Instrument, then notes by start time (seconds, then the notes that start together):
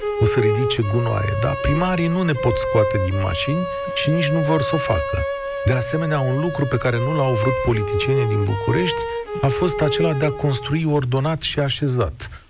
violin
0.00 G#4
0.81 C#5
2.34 C5
3.10 C#5
6.94 C5
7.72 G#4
8.48 A#4
9.24 G#4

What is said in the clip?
o să ridice gunoaie. Dar primarii nu ne pot scoate din mașini și nici nu vor să o facă. De asemenea, un lucru pe care nu l-au vrut politicienii din București a fost acela de a construi ordonat și așezat.